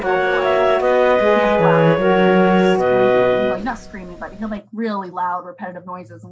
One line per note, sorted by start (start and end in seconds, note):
0.00 0.80 A#3
0.00 1.18 F#4
0.00 0.81 C#5
0.00 0.42 F#5
0.42 0.80 E5
0.80 1.19 B3
0.80 1.99 B4
0.80 1.59 D#5
1.20 1.59 G#3
1.20 1.98 G#4
1.59 1.97 E3
1.59 2.77 C#5
1.97 2.76 F#3
1.97 3.56 F#4
1.97 2.78 A#4
2.77 3.56 B2
2.77 3.57 B4
2.77 3.57 D#5